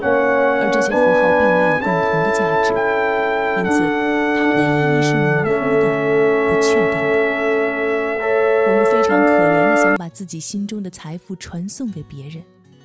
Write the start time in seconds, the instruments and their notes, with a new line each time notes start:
0.00 tuba A#3, trombone C#4, horn C#5, trumpet F#5
0.89 tuba B3, trombone D4, horn B4, trumpet G#5
1.80 tuba C#4, trombone E4, horn A4, trumpet A5
2.75 trumpet G5
3.64 trombone D4, tuba D4, trumpet F#5
4.53 tuba D3
5.44 tuba A3, trombone C#4, trumpet E5
8.19 trombone A4, horn C#5
9.08 tuba D4, horn D5, trumpet F5